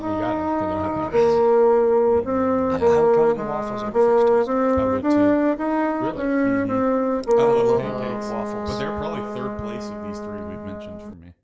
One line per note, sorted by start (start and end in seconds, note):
0.00 1.11 D#4
1.11 2.22 A#3
2.24 2.79 C4
2.79 3.35 A#3
3.36 3.91 G#3
3.92 4.45 A#3
4.45 5.01 C4
5.01 5.57 D4
5.58 6.13 D#4
6.16 6.67 C#4
6.67 7.22 C4
7.26 7.80 A#3
7.80 11.13 G#3